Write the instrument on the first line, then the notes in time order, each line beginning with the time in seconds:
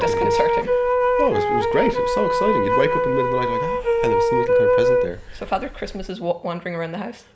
flute
0.00 A#4
0.66 B4
1.30 G#4
1.61 A#4
1.93 B4
3.84 A#4
4.46 B4